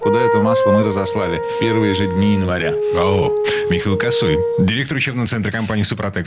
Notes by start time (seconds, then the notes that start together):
0.01 A#4
0.44 C5
0.82 A#4
2.57 G#4
3.88 A#4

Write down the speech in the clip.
куда это масло мы разослали в первые же дни января. О, Михаил Косой, директор учебного центра компании «Супротек».